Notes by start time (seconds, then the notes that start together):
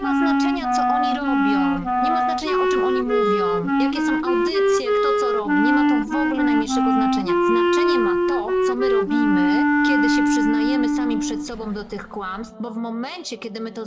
0.00 C#4
0.59 B3
1.19 C#4
1.82 B3
2.44 F#4
3.05 G#4
3.62 C#4
3.91 D#4
4.23 F4
4.51 G4
4.82 G#4
5.44 D4
6.06 D#4
6.34 D4
6.65 C4
7.24 F4
8.44 F#4
8.76 G4
9.06 D4